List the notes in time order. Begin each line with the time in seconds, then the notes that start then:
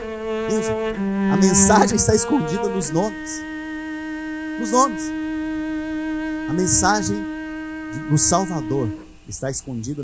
0.00 A3
0.96 G3
1.90 A#3
2.85 D#4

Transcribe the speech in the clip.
Veja, a mensagem está escondida nos nomes. Nos nomes. A mensagem do Salvador está escondida